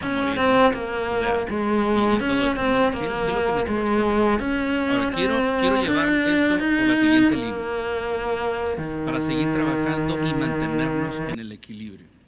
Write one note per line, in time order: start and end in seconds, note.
0.01 0.36 C#4
0.36 0.73 C4
0.73 1.46 A#3
1.49 2.20 G#3
2.20 2.56 C#4
2.56 2.92 C4
2.92 3.66 A#3
3.67 4.39 G#3
4.39 5.12 C#4
5.12 5.85 C4
5.86 6.59 D4
6.59 7.32 D#4
7.32 8.77 A#3
8.77 11.33 D#3